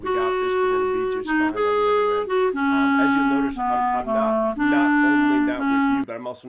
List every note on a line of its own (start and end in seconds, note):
0.03 1.25 F#4
1.25 1.50 D#4
1.53 2.26 G#4
2.26 2.51 F#4
2.52 3.53 C#4
3.54 4.04 B3
4.04 4.54 A3
4.56 5.56 D4
5.56 6.04 C#4